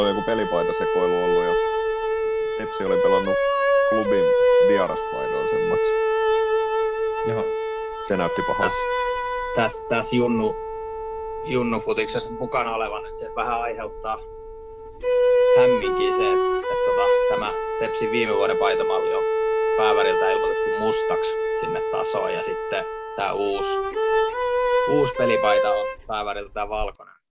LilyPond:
\new Staff \with { instrumentName = "violin" } { \time 4/4 \tempo 4 = 74 a'2.~ a'8 b'8 | cis''4 b'4 a'2~ | a'2 b'2 | a'1~ |
a'2~ a'8 b'4 fis'8~ | fis'8 b'4 a'2~ a'8~ | a'1~ | a'4 g'8 a'8 b'4 c''4 | }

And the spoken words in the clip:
oli joku pelipaita sekoilu ollut ja Tepsi oli pelannut klubin vieraspaidoilla sen matsi. Joo. Se näytti pahalta. Tässä, tässä, tässä Junnu, Junnu futiksessa mukana olevan, että se vähän aiheuttaa hämminkin se, että, että tota, tämä Tepsin viime vuoden paitamalli on pääväriltä ilmoitettu mustaksi sinne tasoon ja sitten tämä uusi uusi pelipaita on pääväriltään valkoinen,